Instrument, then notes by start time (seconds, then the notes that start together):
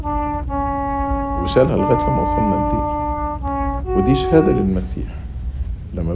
saxophone
0.00 D4
0.44 C#4
1.72 D4
3.38 C#4
3.82 F#4